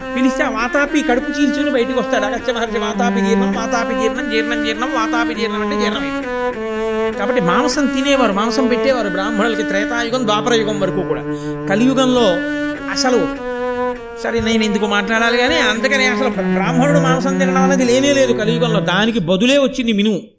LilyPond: \new Staff \with { instrumentName = "cello" } { \time 4/4 \tempo 4 = 101 c'4 f'8 dis'8 d'4 c'4 | ais8 gis8 g4 c'4 d'4 | dis'4 gis4 cis'8 b8 a4 | b4 cis'4 a4 d'4~ |
d'4 d2.~ | d8 d'4 cis'4 b4 ais8~ | ais4. b4 gis4 fis8 | e4 fis4 b,4 e4 | }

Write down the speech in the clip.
పిలిస్తే ఆ వాతాపి కడుపు చీల్చుకుని బయటకు వస్తాడు. అగస్త్య మహర్షి వాతాపి జీర్ణం వాతాపి జీర్ణం జీర్ణం జీర్ణం వాతాపి జీర్ణం అంటే జీర్ణం అయిపోయాడు కాబట్టి మాంసం తినేవారు మాంసం పెట్టేవారు బ్రాహ్మణులకి త్రేతాయుగం ద్వాపరయుగం వరకు కూడా. కలియుగంలో అసలు సరే నేను ఎందుకు మాట్లాడాలి కానీ అందుకని అసలు బ్రాహ్మణుడు మాంసం తినడం అనేది లేనే లేదు కలియుగంలో. దానికి బదులే వచ్చింది మినుము